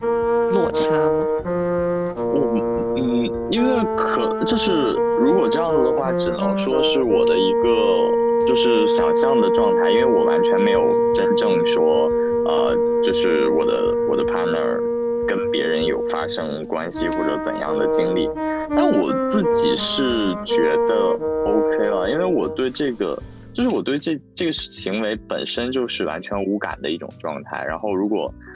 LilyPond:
\new Staff \with { instrumentName = "bassoon" } { \time 4/4 \tempo 4 = 85 ais4 dis4 f4 ais,4~ | ais,4 a2 ais4 | dis8 f8 g8 dis8 ais2~ | ais1~ |
ais1~ | ais1 | dis'4 dis4 dis'8 d'8 c'8 ais8 | gis4 ais4 dis2 | }